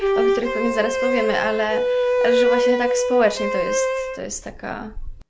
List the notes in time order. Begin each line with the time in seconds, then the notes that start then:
0.00 G4
0.43 C5
1.69 B4
3.35 C5